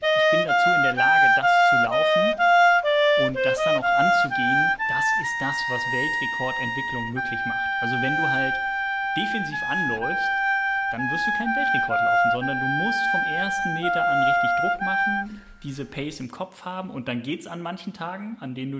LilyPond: \new Staff \with { instrumentName = "clarinet" } { \time 4/4 \tempo 4 = 126 dis''4 f''4 g''4 f''4 | dis''4 f''4 d''4 c''8 dis''8 | f''4 g''4 a''4 ais''4~ | ais''2. g''4~ |
g''1 | gis''4 g''2 gis''4 | g''4 f''4 g''2~ | g''4 f''2 g''4 | }